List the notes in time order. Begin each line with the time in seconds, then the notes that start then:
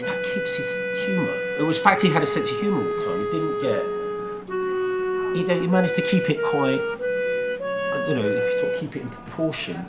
0.00 B4
1.91 G#4
4.48 F#4
5.69 B4
6.34 A#4
6.98 B4
7.59 C#5
8.19 B4